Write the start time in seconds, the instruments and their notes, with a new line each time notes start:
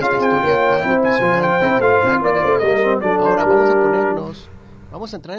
0.00 tuba C#4, trombone F4, horn G#4, trumpet F5
0.19 tuba C4, trumpet G5
0.43 tuba A#3, horn C#5
0.80 tuba C4, trombone E4, horn C5
1.03 trumpet G#5
1.20 tuba F3, trombone F4
1.42 trumpet G5
1.61 tuba C4, trombone E4
1.80 tuba A3, trombone F4, trumpet F5
2.03 tuba C4
2.21 tuba A#3, horn D5, trumpet D5
2.42 tuba A3, horn C5
2.58 tuba G3, trombone A#3, horn A#4, trumpet D#5
2.82 trombone C4
3.00 tuba F#3, trombone D4, horn A4, trumpet D5
3.24 trumpet C5
3.39 tuba G3, horn G4, trumpet A#4